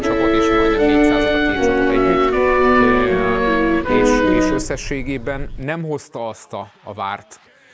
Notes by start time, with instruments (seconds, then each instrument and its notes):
0.00 tuba C#4, viola E4 A4, oboe E5
0.76 tuba D4, viola D4, oboe F#5
1.54 tuba A#3, viola C#4 F#4
1.94 oboe E5
2.31 viola B3, tuba B3, oboe D5
3.06 tuba F#3, viola A#3, oboe C#5
3.46 viola E4
3.83 tuba G#3, viola B3 D#4, oboe B4
4.23 tuba F#3, viola D#4